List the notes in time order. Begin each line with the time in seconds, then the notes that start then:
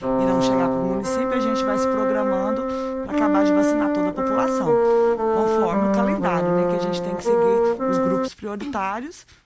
0.01 C3
1.02 C4
3.09 D4
4.16 C4
4.64 A#3
5.16 A3
5.71 G3
6.19 F3
7.23 A#3
7.78 C4